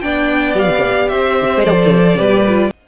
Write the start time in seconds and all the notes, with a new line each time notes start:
0.00 B3 D4 D5 G5
0.56 G4 F5
1.08 C4 C5 E5
1.64 F3 A4 D5
2.17 G3 G4 B4
2.47 F4